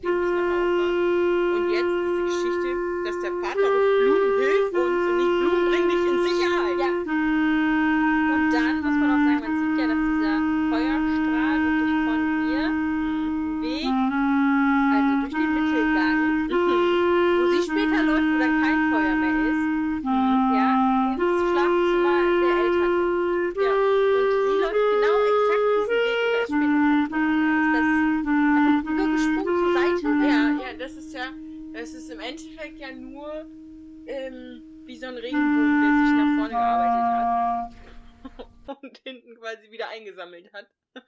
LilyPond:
\new Staff \with { instrumentName = "clarinet" } { \time 4/4 \tempo 4 = 51 f'2. g'4 | f'2 dis'4. d'8 | dis'2.~ dis'8. c'16 | cis'4 dis'4 f'4 dis'4~ |
dis'4 c'4 f'2 | g'4 gis'4 ais'8 d'8 dis'4 | d'8 dis'8 f'8 d'8 dis'2~ | dis'2 d'4 ais4 | }